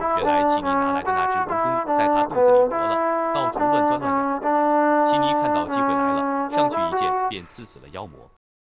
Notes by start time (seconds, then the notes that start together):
0.00 E4
0.23 D4
0.61 C#4
1.05 F#4
1.48 E4
1.86 D4
2.34 B3
2.70 E4
3.57 D4
4.00 C#4
4.43 D4
5.67 C#4
6.51 D4
6.71 E4
6.91 F#4